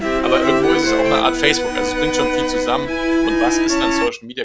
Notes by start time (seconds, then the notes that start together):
0.00 C4 E4 G4 E5
0.22 F#4 D#5
0.42 G4 E5
0.62 B3 F#5
0.83 A3 C5
1.05 G5
1.23 B3 B4 F#5
1.65 D#4
2.84 E4 G#5
3.28 D#4
3.67 C#4 C#5 A5